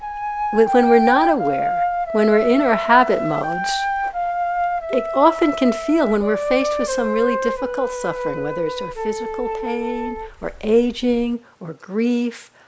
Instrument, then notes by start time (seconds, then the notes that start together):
flute
0.00 G#5
0.66 G5
1.37 F5
2.05 E5
3.42 G5
4.12 F5
4.80 E5
6.20 D5
6.87 C5
7.56 B4
8.95 A4